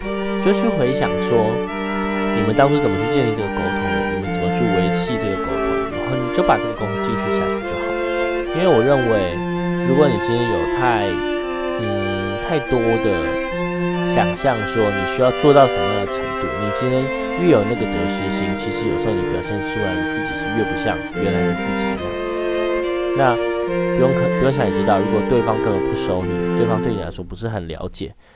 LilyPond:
<<
  \new Staff \with { instrumentName = "violin" } { \time 4/4 \tempo 4 = 71 d''2 e''4 f''4 | g''4 f''4 e''4 d''4 | e''4 f''4 g''4 a''4~ | a''2 g''2 |
a''4 g''4 f''4 e''4 | f''2. g''4~ | g''4 f''4 dis''4 d''4 | c''4 ais'2 a'4 | }
  \new Staff \with { instrumentName = "violin" } { \time 4/4 ais'4 a'4 ais'4 a'4 | ais'4 a'4. g'8 f'4 | ais'4 c''4 d''8 c''4.~ | c''4 d''2 c''4~ |
c''8 d''8 e''4 d''4 c''4~ | c''4 ais'2.~ | ais'4 a'8 ais'8 c''4. ais'8~ | ais'8 a'4. g'4 f'4 | }
  \new Staff \with { instrumentName = "viola" } { \time 4/4 g'4 d'2.~ | d'2 cis'4 d'4 | g'4 f'4. e'8 f'4~ | f'2. e'4 |
f'4 g'2. | c'4 d'8 dis'8 f'4 dis'4 | d'4 c'4 f'2~ | f'8. dis'16 d'4 e'4 c'4 | }
  \new Staff \with { instrumentName = "cello" } { \time 4/4 g4 fis4 g4 d4 | g4 f4 a4 ais4 | g4 a4 ais8 c'8 f4 | f'8 e'8 d'8 c'8 ais4 c'4 |
f4 c'4 b4 c'8 ais8 | a4 g4 d4 dis4~ | dis4 f8 g8 a4 ais4 | f4 g4 c4 f4 | }
>>